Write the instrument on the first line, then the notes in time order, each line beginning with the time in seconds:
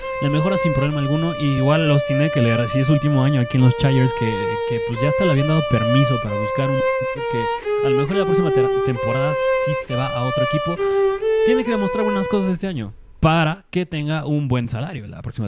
violin
0.00 C5
0.90 D5
3.58 A#4
4.95 C5
5.36 D5
6.27 C5
7.16 A#4
7.63 G#4
8.10 G4
8.95 C5
9.89 D5
10.76 G4
11.20 A4
11.65 B4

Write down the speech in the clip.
La mejora sin problema alguno. Y igual los tiene que leer. Si es último año aquí en los Chargers, que, que pues ya hasta le habían dado permiso para buscar un que a lo mejor la próxima te- temporada sí se va a otro equipo. Tiene que demostrar buenas cosas este año para que tenga un buen salario la próxima